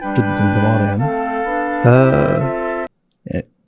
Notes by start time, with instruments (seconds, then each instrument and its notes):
0.00 bassoon G3, clarinet D4, oboe B4, flute G5
0.97 bassoon A3, clarinet C4, oboe A4, flute F5
1.43 bassoon B3, clarinet D4
1.91 bassoon C4, clarinet E4, oboe G4, flute E5
2.38 clarinet F4, oboe A4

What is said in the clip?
جدا دمار يعني. ف يعني